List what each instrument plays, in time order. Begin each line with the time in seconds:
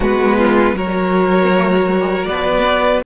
0.00 cello G#3, viola B3, violin F#4 B4
0.37 violin F4
0.73 cello F#3, viola F#4, violin A#4 C#5
2.24 cello B3, violin B4 D5